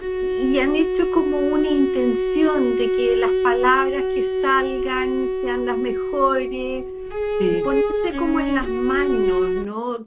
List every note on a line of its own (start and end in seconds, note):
0.00 7.10 F#4
7.10 8.11 G#4
8.11 8.62 C#4
8.63 9.64 F#4